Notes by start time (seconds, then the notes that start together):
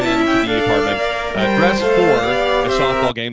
0.00 E4 E5 A5
0.06 C#4
0.26 G5
0.46 D4 A4 D5 F5
0.90 A#3 A#4
1.34 G3 C5 G5
1.80 A3 A4 F5
2.22 B3 G4 D5
2.66 C4 C5 E5
2.90 A#4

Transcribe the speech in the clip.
into the apartment uh, dressed for a softball game.